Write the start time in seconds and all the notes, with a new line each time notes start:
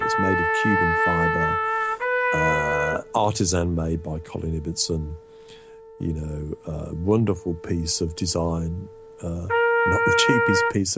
0.00 A4
2.00 B4
2.98 A4
9.49 A#4